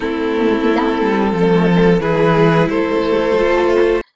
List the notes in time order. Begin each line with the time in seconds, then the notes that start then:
0.00 A3 C4 E4 A4
1.01 G3
1.32 F3 A4
2.00 E3 E4 G#4 B4
2.69 A3 A4 C5
3.35 F4